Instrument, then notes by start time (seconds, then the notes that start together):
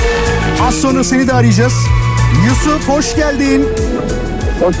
tuba
0.00 A#3
0.43 D#3
0.88 F3
1.31 A#2
2.60 F3
3.03 A#3
3.46 A3
3.87 B3